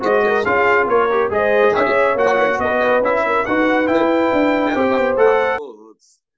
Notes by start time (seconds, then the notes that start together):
0.00 G#3 F#4 C5 D#5
0.27 A#4
0.44 C#4 F4 G#4 F5
0.86 A#3 A#4 C#5
1.10 G4
1.30 G#3 G#4 C5 D#5
1.73 C#4 C#5 E5
2.15 A#3 F#4 F#5
2.58 B3 B4 D#5
3.00 C#4 E4 E5
3.25 A#4
3.45 D#4 F#4 B4 F#5
3.86 E4 G5
4.32 D4
4.73 C4 G4 C5
4.97 B3
5.16 A3 A4 F#5